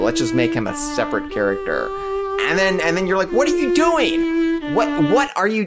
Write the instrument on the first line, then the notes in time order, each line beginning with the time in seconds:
viola
0.00 E4
0.65 D4
1.30 G4
3.28 F4
3.96 E4
4.61 D4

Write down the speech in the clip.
Let's just make him a separate character. And then, and then you're like, what are you doing? What, what are you?